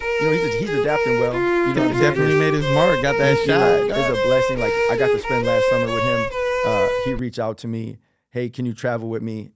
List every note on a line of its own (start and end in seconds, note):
0.00 0.64 A#4
0.66 0.88 G#4
0.88 1.31 A#4
1.32 1.75 F4
1.75 1.92 D#4
1.92 2.14 F4
2.14 2.58 G4
2.61 3.04 C5
3.05 3.46 A#4
3.46 3.90 G#4
3.93 4.12 C#5
4.12 4.56 C5
4.57 4.98 A#4
4.98 5.19 G#4
5.23 5.43 A#4
5.43 5.86 C5
5.87 6.29 C#5
6.29 7.16 B4